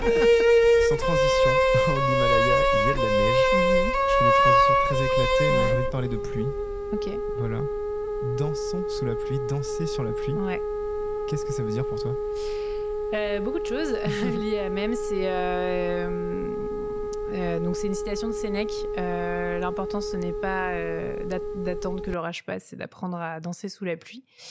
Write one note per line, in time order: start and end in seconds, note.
0.02 1.00 A#4
1.01 1.96 C5
1.96 2.94 C#5
2.96 3.94 C5
3.94 4.92 C#5
4.92 5.90 C5
5.90 22.13 G#4